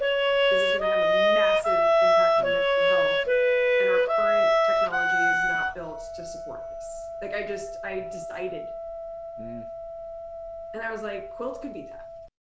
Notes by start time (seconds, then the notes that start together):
0.00 C#5
0.80 D#5
1.63 E5
2.43 C#5
3.27 B4
4.07 E5
4.90 F#5
5.72 E5